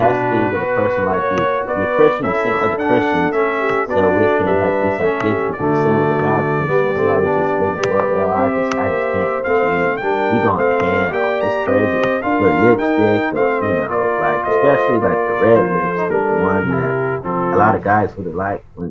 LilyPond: <<
  \new Staff \with { instrumentName = "trumpet" } { \time 4/4 \tempo 4 = 108 b'2 cis''4 d''4 | e''4 fis''4 e''4 d''4 | e''2 d''2~ | d''2. e''4~ |
e''4 f''4 g''4 f''4 | g''8 ais''8 dis''4 f''4 g''4 | f''8 dis''8 d''4 dis''4 d''4 | c''4 ais'2 a'4 | }
  \new Staff \with { instrumentName = "horn" } { \time 4/4 fis'4 b'4 cis''4 b'4 | a'2~ a'8 g'8 fis'4 | b'4 a'8 g'8 fis'2 | g'2 b'4 c''4~ |
c''2 ais'4 c''4 | d''4 c''4 ais'2 | c''4 ais'4 c''4 ais'4~ | ais'8 a'4. g'4 f'4 | }
  \new Staff \with { instrumentName = "trombone" } { \time 4/4 d'4 fis'2. | e'4 d'4 cis'4 d'4~ | d'4 cis'4 a2 | b8 c'8 d'4 g'2~ |
g'4 c'4 d'4 c'4 | g'2 f'4 dis'4 | c'4 f'2.~ | f'8. dis'16 d'4 e'4 c'4 | }
  \new Staff \with { instrumentName = "tuba" } { \time 4/4 b,4 b4 ais4 b4 | cis'4 d'4 a4 b8 a8 | g4 a4 d2 | g8 a8 b4 g4 c'4 |
ais4 a4 g4 a4 | ais4 c'4 d'4 dis'4 | a4 ais4 a4 ais4 | f4 g4 c4 f4 | }
>>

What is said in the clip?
has to be with a person like you. You're Christian, you sin with other Christians, so we can have it's our gift. but you sin with a non-Christian, somebody's just living world. Oh, I just I just can't with you. You going to hell. It's crazy. For lipstick or you know, like especially like the red lipstick, the one that a lot of guys would have liked when